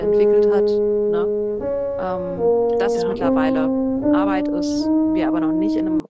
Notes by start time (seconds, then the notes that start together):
0.00 G#3
1.59 C#4
2.37 A#3
3.21 C4
4.02 D4
4.80 D#4